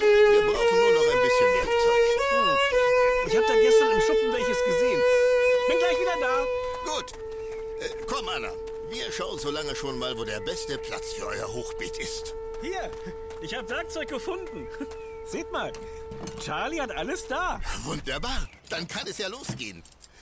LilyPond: \new Staff \with { instrumentName = "violin" } { \time 4/4 \tempo 4 = 110 gis'4 ais'4 b'4 ais'4 | cis''4 b'4 a'2 | b'1~ | b'4 a'2.~ |
a'1~ | a'1~ | a'1~ | a'1 | }